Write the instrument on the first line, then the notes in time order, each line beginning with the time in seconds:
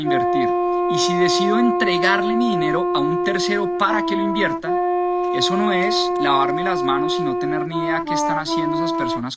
saxophone
0.00 F4
3.82 E4
4.61 F4
7.67 E4
8.03 D4
8.42 E4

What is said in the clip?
invertir. Y si decido entregarle mi dinero a un tercero para que lo invierta, eso no es lavarme las manos y no tener ni idea qué están haciendo esas personas